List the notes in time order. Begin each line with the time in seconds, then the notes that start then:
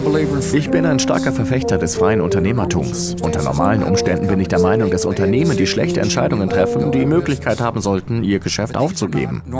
0.00 G3
0.67 C4
1.61 A#3
1.95 A3
2.27 G3
2.61 F3
3.20 A#3
3.57 C4
3.87 A#3
4.51 A3
5.16 G3
5.82 F3
6.48 A#3
7.12 C#3